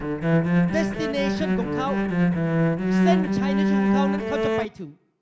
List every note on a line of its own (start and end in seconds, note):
0.00 0.22 D3
0.22 0.45 E3
0.45 0.68 F3
0.69 0.93 G3
0.94 1.15 A3
1.15 1.38 G3
1.39 1.62 F#3
1.63 1.86 D3
1.86 2.09 G3
2.09 2.33 F3
2.34 2.77 E3
2.77 3.24 F#3
3.26 4.19 G3
4.19 4.65 A3